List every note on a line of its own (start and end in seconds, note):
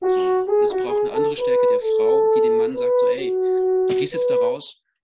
0.01 0.47 F#4
0.47 0.70 G#4
0.70 0.88 F#4
0.88 1.10 G#4
1.13 1.36 A4
1.37 1.81 B4
1.81 2.72 A4
2.74 3.17 B4
3.17 4.08 F#4
4.12 4.56 B4